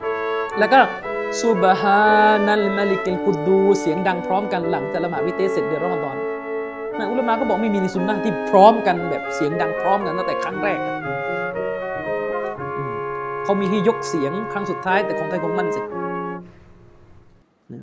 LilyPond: <<
  \new Staff \with { instrumentName = "trumpet" } { \time 4/4 \tempo 4 = 117 cis''4 d''4 e''4 cis''4 | d''4 e''4 fis''2~ | fis''4 e''2.~ | e''4. fis''2 gis''8~ |
gis''4. f''4 dis''4 cis''8~ | cis''8 fis''4 f''4 dis''4.~ | dis''8 cis''2.~ cis''8~ | cis''4 dis''4 c''4 cis''4 | }
  \new Staff \with { instrumentName = "horn" } { \time 4/4 a'2 b'4. a'8~ | a'8 gis'8 a'2. | b'2 a'2~ | a'2.~ a'8 gis'8~ |
gis'2 cis''8 c''4 cis''8 | c''8 ais'8 c''8 cis''2 c''8~ | c''8 gis'2.~ gis'8~ | gis'4 ais'4 gis'2 | }
  \new Staff \with { instrumentName = "trombone" } { \time 4/4 e'4 fis'4 e'2 | d'4 e'4 d'2~ | d'2 cis'2~ | cis'4. d'2 dis'8~ |
dis'4. cis'8 gis'4 fis'8 f'8~ | f'8 fis'4 gis'4 ais'8 fis'8 dis'8 | f'16 fis'16 f'2.~ f'8~ | f'4 dis'2 cis'4 | }
  \new Staff \with { instrumentName = "tuba" } { \time 4/4 a4 fis4 gis4 a4 | b4 cis'4 d'2 | b4 g4 a2~ | a4. d'4 cis'4 c'8~ |
c'4. cis'4 gis4 ais8~ | ais8 dis4 cis8 f8 fis8. dis16 gis8~ | gis8 cis2.~ cis8~ | cis4 g4 gis4 f4 | }
>>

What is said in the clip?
แล้วก็ซุบฮานัลมาลิกิลกุดดูเสียงดังพร้อมกันหลังจะละหมาดวิเตสเสร็จเดือนรอมฎอนนะอุลมะก็บอกไม่มีในสุนนะที่พร้อมกันแบบเสียงดังพร้อมกันตั้งแต่ครั้งแรกอะเขามีให้ยกเสียงครั้งสุดท้ายแต่ของใครของมันสิ